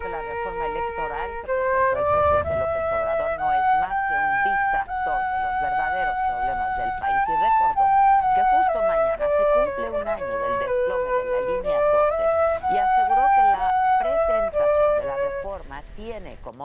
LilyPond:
\new Staff \with { instrumentName = "flute" } { \time 4/4 \tempo 4 = 124 ais'2. c''4 | d''4 e''2 fis''4 | g''2 fis''2~ | fis''2~ fis''8 g''8 a''4 |
g''4 fis''4 e''4 d''4 | cis''8 d''16 e''16 cis''4 b'2 | d''4 e''4 fis''4 g''4 | fis''4 e''4 d''4 cis''4 | }